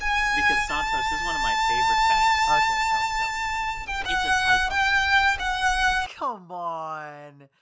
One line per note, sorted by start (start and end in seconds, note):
0.00 0.67 G#5
0.68 3.86 A5
3.86 4.03 G5
4.05 4.69 F#5
4.69 5.37 G5
5.39 6.06 F#5